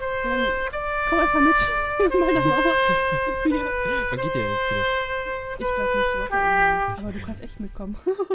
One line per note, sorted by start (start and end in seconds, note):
0.00 0.70 C5
0.72 2.09 D5
2.09 3.49 C5
3.50 4.17 B4
4.17 5.56 C5
5.60 6.30 B4
6.30 7.00 G4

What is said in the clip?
Ja, dann komm einfach mit meiner Mama und mir. Wann geht ihr denn ins Kino? Ich glaube nächste Woche irgendwann. Nächste Aber du Woche, kannst echt mitkommen.